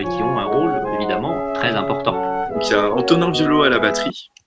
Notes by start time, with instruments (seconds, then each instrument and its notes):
0.00 tuba F3, horn F4, saxophone C#5, flute G#5
0.22 tuba F#3
0.42 tuba G#3, horn D#4, flute F#5
0.61 horn C#4
0.81 horn D#4, saxophone C5, flute G#5
1.02 flute F#5
1.22 horn C#4, tuba C#4, saxophone G#4, flute E5
1.65 tuba C#3
2.06 tuba F#3, saxophone A4, flute F#5
2.47 tuba G#3, horn B3, saxophone G#4, flute E5
2.71 flute D#5
2.87 tuba A#3, horn C#4, saxophone F#4, flute C#5
3.30 horn B3, tuba B3, flute D#5
3.70 tuba G#3, saxophone G#4, flute E5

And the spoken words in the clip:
et qui ont un rôle évidemment très important. Donc il y a Antonin Violo à la batterie